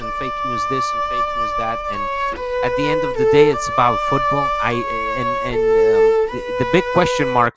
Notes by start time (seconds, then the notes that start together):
0.00 D5
1.93 C#5
2.36 B4
3.15 A4
3.52 D5
4.71 C#5
5.52 A4
6.28 B4